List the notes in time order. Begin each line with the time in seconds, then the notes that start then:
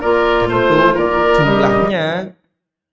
0.00 A#3 F4 A#4 D5
0.48 A3 C5
0.94 A#3 A#4 D5
1.43 G3 G4 D#5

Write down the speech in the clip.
Dan itu jumlahnya